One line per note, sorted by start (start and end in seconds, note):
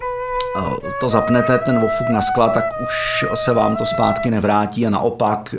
0.00 0.80 B4
0.81 1.08 C#5
1.08 1.59 D#5
1.59 2.12 E5
2.12 2.39 F#5
2.43 2.70 E5
2.70 3.74 D#5
3.74 4.27 E5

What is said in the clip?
to zapnete, ten ofuk na skla, tak už se vám to zpátky nevrátí a naopak